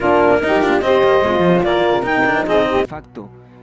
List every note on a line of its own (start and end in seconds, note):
0.00 0.43 A#3
0.00 0.41 D4
0.00 0.39 F4
0.00 0.80 A#4
0.41 0.61 D#4
0.41 0.63 D#4
0.41 0.84 G4
0.61 0.81 D4
0.61 0.82 F4
0.80 1.02 C4
0.80 1.24 G4
0.80 1.65 C5
0.80 1.62 D#5
1.03 1.19 A#3
1.19 1.39 G#3
1.19 2.04 F4
1.39 1.60 F3
1.63 2.02 A#3
1.63 2.45 A#4
1.63 2.04 D5
2.02 2.23 D#4
2.02 2.85 D#4
2.02 2.46 G5
2.25 2.46 D4
2.45 2.85 C4
2.45 2.65 G#4
2.45 2.85 D#5
2.67 2.85 G4